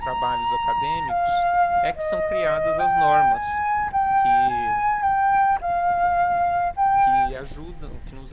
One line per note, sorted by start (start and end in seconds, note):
0.00 1.08 A#5
1.08 1.92 F5
1.95 2.79 D#5
2.79 3.33 G5
3.33 3.89 G#5
3.92 4.48 G5
4.48 5.02 G#5
5.02 5.58 G5
5.61 6.73 F5
6.75 7.32 G5